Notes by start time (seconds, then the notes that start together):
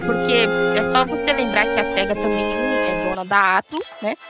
0.00 F3 C4 G#4 F5
1.05 A#3 C#4 A#4 G5
2.12 G#3 D#4 C5 G#5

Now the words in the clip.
Porque é só você lembrar que a SEGA também é dona da Atlus, né?